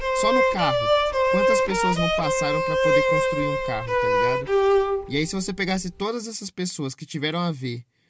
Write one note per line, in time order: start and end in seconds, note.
0.00 0.56 C5
0.58 1.12 D5
1.12 1.68 C5
1.69 1.96 A#4
1.96 2.22 D#5
2.22 3.87 C5
3.87 4.43 B4
4.46 5.02 G4